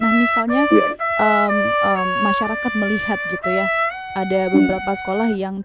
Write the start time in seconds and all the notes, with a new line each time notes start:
0.00 E5
0.48 D5
0.99 E5
1.47 D5
1.96 C#5
2.43 D5
3.42 E5
3.90 F#5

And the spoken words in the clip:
Nah misalnya yeah. um, um, masyarakat melihat gitu ya ada hmm. beberapa hmm. sekolah yang